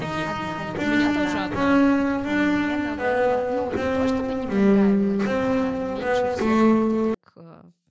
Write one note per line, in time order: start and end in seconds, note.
0.00 0.75 D#4
0.77 1.52 D4
1.54 2.24 C#4
2.24 2.98 D4
2.98 3.73 B3
3.76 4.49 C4
4.49 5.24 G3
5.25 6.00 C4
6.01 6.38 B3
6.40 7.15 A3